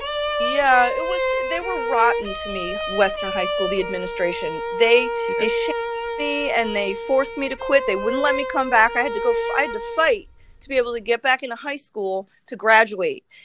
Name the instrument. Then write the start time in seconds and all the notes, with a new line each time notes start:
violin
0.00 D5
0.65 C5
1.60 A#4
2.24 D#5
3.16 D5
3.78 A#4
7.58 C5
8.84 A#4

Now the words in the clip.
Yeah, it was, they were rotten to me, Western High School, the administration. They, yeah. they shamed me and they forced me to quit. They wouldn't let me come back. I had to go, I had to fight to be able to get back into high school to graduate.